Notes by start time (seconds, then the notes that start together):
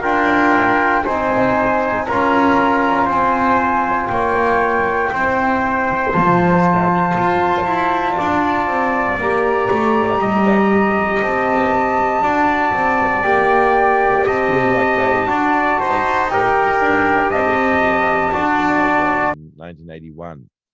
0.00 D4 F4 A#4 G5
1.04 C4 D#4 C5 G#5
2.05 C#4 F4 A#4 A#5
3.05 C4 C5 G#5
4.07 A#3 C#5 G5
5.12 C4 E4 C5
6.12 F3 F4 A5
7.17 F4
7.64 E4
8.17 D4 D5
8.67 C4
9.17 A#3 G4 A#5
9.70 A3
10.18 G3 D#5
11.22 C4 A5
12.21 D4 F#4 D5
12.72 C4
13.22 A#3 G4 G5
14.25 C4 D#5 A5
15.26 D4 F#4 D5
15.79 D#4 C5
16.29 G4 A#4 G5
16.79 D4
17.30 C4 D#5 A5
18.32 D4 F#4 D5